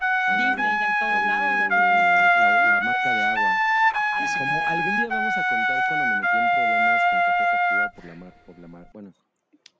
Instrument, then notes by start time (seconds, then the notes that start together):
trumpet
0.00 F#5
0.57 G#5
1.70 F5
2.81 F#5
3.36 A5
3.93 G#5
5.09 F#5
6.22 F5